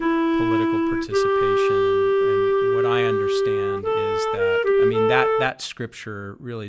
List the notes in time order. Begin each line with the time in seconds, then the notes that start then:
0.00 E4
1.10 G4
3.82 A4
4.37 A#4
4.64 G4
4.91 A4